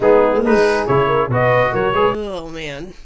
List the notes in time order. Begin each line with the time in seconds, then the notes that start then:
0.00 G#3 B3 D#4 G#4
0.44 D#4 G#4 B4
0.86 C#3 E4 C#5
1.06 A#4
1.28 B2 F#4 B4 D#5
1.72 F#3 A#4 C#5
1.93 G#3 G#4 B4